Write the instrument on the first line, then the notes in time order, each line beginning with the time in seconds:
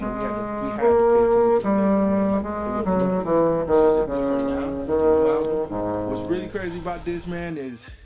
bassoon
0.00 G#3
0.79 A#3
1.62 G3
2.42 G#3
2.84 F#3
3.24 E3
3.67 D#3
4.06 C#3
4.86 D#3
5.69 G#2